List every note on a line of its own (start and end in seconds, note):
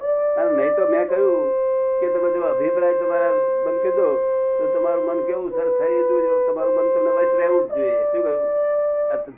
0.00 1.08 D5
1.08 5.44 C5
5.49 6.59 B4
6.59 7.68 C5
7.69 9.28 D5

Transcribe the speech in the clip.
અને નહીં તો મેં કહ્યું કે તમે જો અભિપ્રાય તમારા બંધ કીધો, તો તમારું મન કેવું સરસ થાય એ જોજો. તમારું મન તમને વશ રહેવું જ જોઈએ. શું કહ્યું?